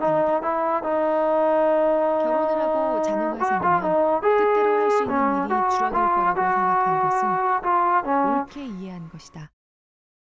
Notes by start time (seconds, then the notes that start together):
0.00 D#4
0.42 E4
0.83 D#4
3.39 F#4
3.62 F4
3.82 D#4
4.22 G#4
5.08 C#4
5.49 F#4
5.93 F4
6.36 F#4
7.63 F4
8.04 C#4